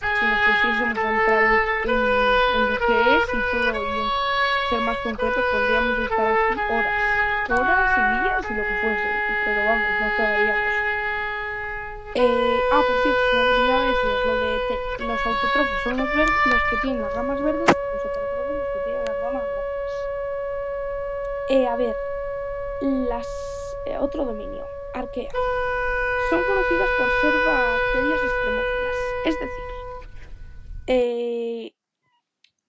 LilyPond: \new Staff \with { instrumentName = "oboe" } { \time 4/4 \tempo 4 = 64 gis'4 a'4 b'4 ais'8 b'8 | cis''4. b'4 a'8 gis'4 | fis'4 gis'2.~ | gis'4 b'2. |
cis''4 d''4 cis''2~ | cis''1~ | cis''2. b'4~ | b'1 | }